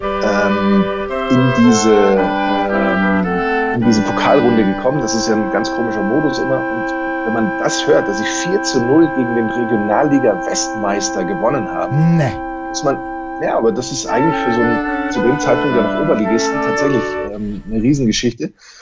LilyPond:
<<
  \new Staff \with { instrumentName = "flute" } { \time 4/4 \tempo 4 = 111 d''2 e''4 fis''4 | g''4 e''4 fis''4 g''4~ | g''1~ | g''1~ |
g''1~ | g''1~ | g''2 a''8 g''8 fis''4~ | fis''4 e''4. d''4. | }
  \new Staff \with { instrumentName = "oboe" } { \time 4/4 b'2 c''2 | b'4 g'4 a'4 b'4~ | b'4 c''2.~ | c''1~ |
c''1~ | c''1~ | c''2 a'2 | b'2 a'2 | }
  \new Staff \with { instrumentName = "clarinet" } { \time 4/4 g'2. a'4 | d'4 e'8 d'8 c'4 d'4~ | d'4 e'2.~ | e'1~ |
e'1~ | e'1~ | e'2. d'4~ | d'2 cis'4 fis'4 | }
  \new Staff \with { instrumentName = "bassoon" } { \time 4/4 g2 c'8 b8 a4 | g4 c'8 b8 a4 g4~ | g4 c'2.~ | c'1~ |
c'1~ | c'1~ | c'2 cis'4 d'8 cis'8 | b8 a8 g4 a4 d4 | }
>>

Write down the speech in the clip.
ähm, in diese ähm, in diese Pokalrunde gekommen. Das ist ja ein ganz komischer Modus immer. Und wenn man das hört, dass sie 4 zu 0 gegen den Regionalliga Westmeister gewonnen haben, nee muss man, ja, aber das ist eigentlich für so ein zu dem Zeitpunkt ja noch Oberligisten tatsächlich ähm, eine Riesengeschichte.